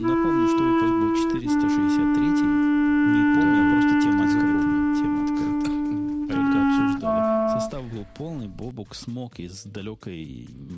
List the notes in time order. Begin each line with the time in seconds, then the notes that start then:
0.00 E4
1.43 D4
6.28 C#4
7.00 A3